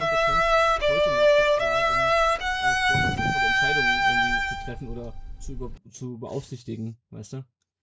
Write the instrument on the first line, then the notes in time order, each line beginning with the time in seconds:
violin
0.00 E5
0.80 D5
1.59 E5
2.40 F#5
3.16 G5